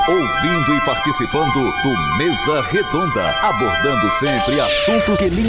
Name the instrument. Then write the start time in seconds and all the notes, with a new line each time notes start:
violin
0.02 E5
1.04 F#5
3.17 E5
4.23 D5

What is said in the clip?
ouvindo e participando do Mesa Redonda, abordando sempre assuntos que lhe